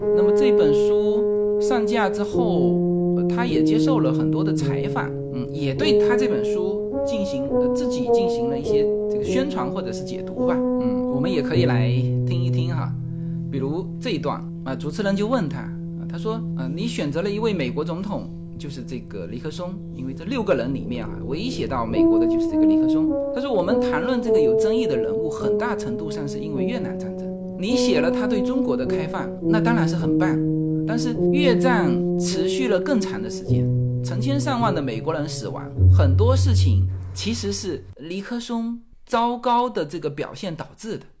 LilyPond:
\new Staff \with { instrumentName = "tuba" } { \time 4/4 \tempo 4 = 52 gis2 f4 dis4 | cis4 gis4 cis'8 b8 ais8 gis8 | fis4 b4 b,4 e4~ | e1~ |
e2. e'8 dis'8 | cis'8 b8 a4 gis4 fis4 | b4 fis8 e8 dis4 f4 | fis4 b,4 cis4 fis,4 | }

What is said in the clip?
那么这本书上架之后，他也接受了很多的采访，嗯，也对他这本书。进行呃自己进行了一些这个宣传或者是解读吧，嗯，我们也可以来听一听哈，比如这一段啊，主持人就问他啊，他说呃，你选择了一位美国总统，就是这个尼克松，因为这六个人里面啊，唯一写到美国的就是这个尼克松。他说我们谈论这个有争议的人物，很大程度上是因为越南战争，你写了他对中国的开放，那当然是很棒，但是越战持续了更长的时间，成千上万的美国人死亡，很多事情。其实是尼克松糟糕的这个表现导致的。